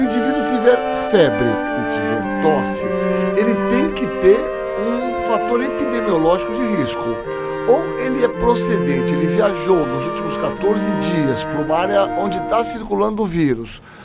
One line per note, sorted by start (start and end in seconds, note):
0.00 0.56 D4
0.00 1.12 A4
0.00 2.22 D5
0.00 1.09 F#5
0.56 1.10 C4
1.09 1.66 B3
1.09 2.79 D4
1.09 2.75 G5
1.68 2.18 A3
2.18 2.74 G3
2.18 3.33 C5
2.78 3.34 F#3
2.78 5.01 G4
2.78 3.90 D5
3.33 3.90 G3
3.33 3.88 B4
3.88 4.46 C4
3.88 6.11 C5
3.88 4.99 D#5
4.47 5.01 A#3
4.99 6.12 A3
4.99 7.22 F4
4.99 5.55 F5
5.59 6.12 D#5
6.12 7.23 A#3
6.12 8.33 A#4
6.12 7.23 D5
7.22 8.34 D#3
7.22 8.34 G4
7.22 9.43 C5
8.33 9.45 F3
8.33 10.57 F4
8.33 9.44 A4
9.43 10.01 A#3
9.43 12.81 A#4
9.43 10.54 D5
10.01 10.56 G#3
10.56 11.13 G3
10.56 12.79 D#4
10.56 11.67 D#5
11.14 11.66 D#3
11.66 12.77 A#2
11.66 12.80 F5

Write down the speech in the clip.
indivíduo tiver febre e tiver tosse, ele tem que ter um fator epidemiológico de risco. Ou ele é procedente, ele viajou nos últimos 14 dias para uma área onde está circulando o vírus.